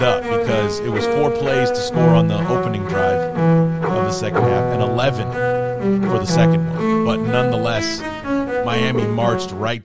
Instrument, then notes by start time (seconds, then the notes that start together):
double bass
0.00 B3
0.22 A#3
0.47 G#3
0.98 A#3
1.48 B3
1.94 E3
2.42 F#3
2.92 B3
3.36 E3
3.87 F#3
4.38 B2
5.32 B3
5.80 G3
6.06 F#3
6.29 E3
6.79 A3
7.26 B3
7.74 E4
7.99 D#4
8.23 C#4
8.47 B3
8.70 A3
8.97 G#3
9.21 F#3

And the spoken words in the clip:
up because it was four plays to score on the opening drive of the second half and 11 for the second one. But nonetheless, Miami marched right